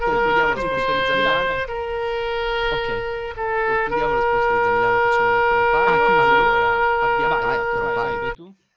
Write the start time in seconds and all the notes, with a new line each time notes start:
0.00 A#4
0.56 C5
1.67 A#4
3.36 A4
3.90 A#4